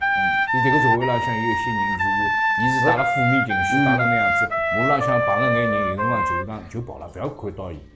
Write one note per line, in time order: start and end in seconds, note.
0.00 0.47 G5
0.47 0.97 A5
1.00 1.98 A#5
1.98 2.97 A5
2.97 3.46 F5
3.48 3.98 G5
3.99 4.49 F5
4.50 5.00 E5
5.00 5.97 D5
5.97 6.47 C5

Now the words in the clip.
嗯，就迭个社会浪向有一些人，就是伊是带了负面情绪，带了那样子，马路浪向碰着眼人，有辰光就是讲就跑了，勿要看到伊，